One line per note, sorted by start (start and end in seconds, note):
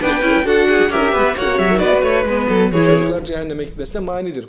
0.00 0.21 B3
0.00 0.22 D4
0.00 0.45 B4
0.00 0.46 G5
0.21 0.44 C#4
0.21 0.44 E4
0.44 0.89 D4
0.44 0.89 F#4
0.44 0.67 A4
0.44 0.91 F#5
0.68 0.91 G#4
0.89 1.12 C#4
0.89 1.35 G4
0.89 1.14 A#4
0.89 1.36 E5
1.12 1.35 B3
1.12 1.36 B4
1.35 1.59 A#3
1.35 2.26 F#4
1.35 1.79 C#5
1.35 1.58 F#5
1.58 1.79 F#3
1.58 1.79 E5
1.79 2.02 B3
1.79 2.47 B4
1.79 2.01 D5
2.02 2.24 A3
2.02 2.24 C#5
2.24 2.46 G#3
2.24 2.73 B3
2.24 2.71 B4
2.48 2.71 F#3
2.48 2.71 A4
2.71 3.16 E3
2.71 3.20 E4
2.71 3.16 G#4
2.71 3.16 C#5